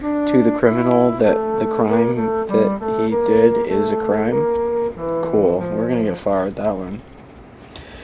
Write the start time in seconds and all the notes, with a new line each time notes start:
0.00 D4
0.64 E4
1.22 A3
1.88 A#3
2.15 A3
2.48 G3
2.79 A3
3.09 A#3
3.68 A3
4.29 A#3
4.96 E3
5.57 F3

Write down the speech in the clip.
to the criminal that the crime that he did is a crime? Cool. We're gonna get far with that one.